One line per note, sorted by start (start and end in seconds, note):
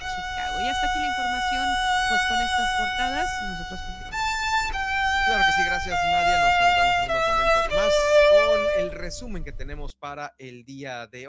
0.00 4.11 F#5
4.11 4.70 A5
4.73 5.90 G5
5.90 7.08 F5
7.08 7.67 E5
7.70 8.89 D5